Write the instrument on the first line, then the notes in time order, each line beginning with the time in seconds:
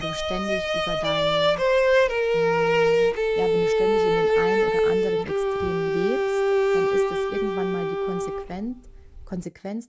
violin
0.00 D#5
1.04 D5
1.57 C5
2.08 A#4
3.15 A4
5.27 G4